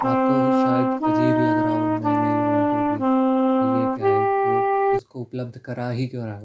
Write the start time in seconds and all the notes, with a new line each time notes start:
0.01 C4
1.00 D#4
2.00 D4
2.98 C4
4.00 G4